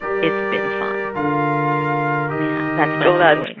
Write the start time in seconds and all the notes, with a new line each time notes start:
0.00 G3 G4 A#4 D5
1.14 D3 F4 F5
2.28 D#3 G4 D#5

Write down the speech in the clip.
It's been fun. Yeah, that's what oh, I've that's doing.